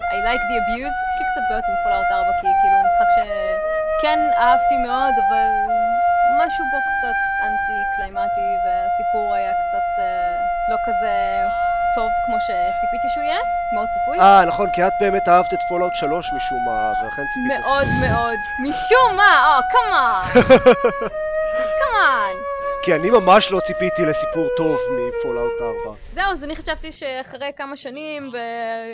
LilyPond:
\new Staff \with { instrumentName = "flute" } { \time 4/4 \tempo 4 = 74 f''4 fis''4 f''4 g''8 f''8 | dis''4 f''4 g''4 f''4 | g''2 f''2~ | f''1~ |
f''1 | fis''4 gis''2 fis''4~ | fis''4 cis''4 dis''4 cis''4~ | cis''4 dis''4 b'4 ais'4 | }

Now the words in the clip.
I, I like the abuse. יש לי קצת בעיות עם פולאאוט 4 כי כאילו משחק שכן אהבתי מאוד אבל משהו בו קצת anti-climactic והסיפור היה קצת uh, לא כזה טוב כמו שציפיתי שהוא יהיה, מאוד צפוי. אה, נכון, כי את באמת אהבת את פולאאוט 3 משום מה, ולכן ציפית לסיפור. מאוד מאוד. משום מה, או כמובן. כמובן. כי אני ממש לא ציפיתי לסיפור טוב מפולאאוט 4. זהו, אז אני חשבתי שאחרי כמה שנים